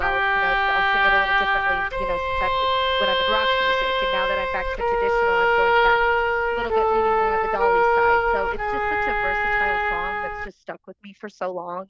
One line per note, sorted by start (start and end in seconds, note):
0.00 1.90 G4
1.91 4.77 C5
4.78 6.69 A#4
6.69 7.58 A4
7.58 8.54 A#4
8.58 10.48 G#4